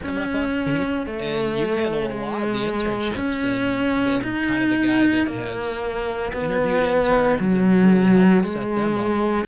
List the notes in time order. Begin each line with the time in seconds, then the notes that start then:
0.02 C#4
1.06 A3
2.10 G#3
3.15 C#4
4.23 D#4
5.26 A#3
6.33 B3
7.39 F#3
8.43 G#3